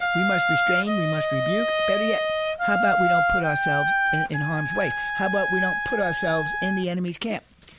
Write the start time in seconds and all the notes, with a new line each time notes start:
0.00 F5
0.85 D#5
2.58 F5
3.42 G5
4.32 G#5